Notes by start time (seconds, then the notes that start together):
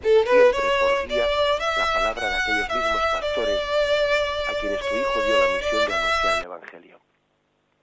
0.03 A4
0.26 B4
0.52 C#5
1.09 D5
1.59 E5
2.16 F#5
2.68 E5
3.21 D5
4.81 C#5
5.61 D5
5.89 E5